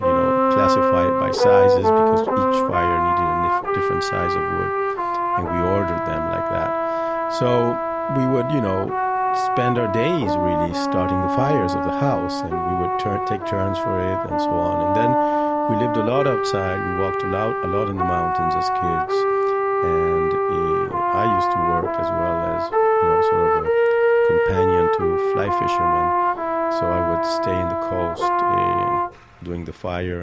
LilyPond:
\new Staff \with { instrumentName = "trombone" } { \time 4/4 \tempo 4 = 66 c'4. b8 a8 c'8 f'4 | g'4. f'8 e'2~ | e'4.~ e'16 fis'4 e'8 d'8 cis'16~ | cis'4.~ cis'16 fis'4 e'4 d'16~ |
d'4.~ d'16 g'2 fis'16~ | fis'4 g'2 f'4 | e'4 a'4 ais'4 a'8 g'8 | f'4 e'2 f'4 | }